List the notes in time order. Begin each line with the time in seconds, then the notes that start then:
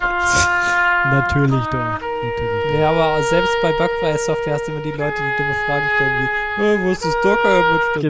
0.00 F4
1.50 D#4
2.00 A#4
4.99 G#4
7.00 A#4